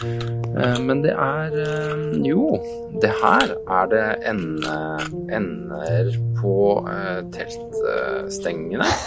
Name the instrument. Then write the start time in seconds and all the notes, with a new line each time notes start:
tuba
0.00 A#2
0.74 A#3
1.47 A3
2.20 A#3
2.93 A3
3.67 A#3
4.39 D#3
5.11 F3
5.87 A#2
6.61 F3
7.33 A#3
7.71 A3
8.05 G3